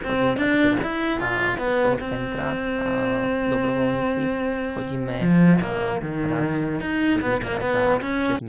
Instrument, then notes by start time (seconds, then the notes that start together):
cello
0.03 C4
0.37 D4
0.82 E4
1.20 F4
1.57 B3
2.00 C4
5.20 F3
5.61 A#3
6.01 D#3
6.80 D#4
7.21 B3
7.42 A#3
7.60 B3
8.01 C#4